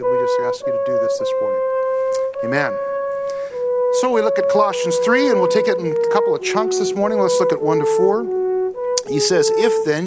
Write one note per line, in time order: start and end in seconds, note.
0.01 0.59 B4
0.60 1.18 C#5
1.18 2.33 C5
2.33 3.50 C#5
3.50 4.09 B4
4.11 4.69 C#5
4.69 5.82 B4
5.82 6.39 A#4
6.39 6.97 F#4
7.01 7.58 B4
7.58 8.15 A4
8.15 8.73 F#4
8.74 9.03 B4
9.05 9.29 G#4
9.29 9.87 A4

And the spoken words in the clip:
And we just ask you to do this this morning. Amen. So we look at Colossians 3, and we'll take it in a couple of chunks this morning. Let's look at 1 to 4. He says, If then